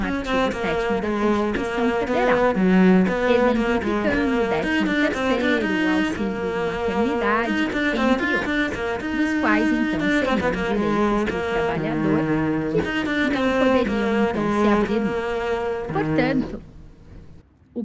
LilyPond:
\new Staff \with { instrumentName = "cello" } { \time 4/4 \tempo 4 = 117 cis'8 c'8 ais4 gis4 ais4 | b4 fis4 b4 ais8 gis8 | ais4 dis'8 d'8 c'8 d'8 dis'4 | ais2~ ais8 dis'8 d'8 c'8 |
f'8 d'8 ais8 dis'2 d'8 | c'16 b16 ais8 gis4 ais4 dis4~ | dis4 dis'8 d'8 c'4 ais4 | gis4 ais2 dis4 | }